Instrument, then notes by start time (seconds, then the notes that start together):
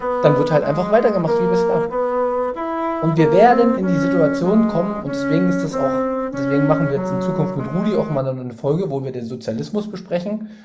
bassoon
0.00 B3
0.61 G#3
1.26 A#3
1.89 B3
2.55 E4
3.16 A#3
3.48 C4
3.81 C#4
4.42 G#3
5.04 C#4
5.71 C4
6.31 C#4
6.95 F#3
7.57 G#3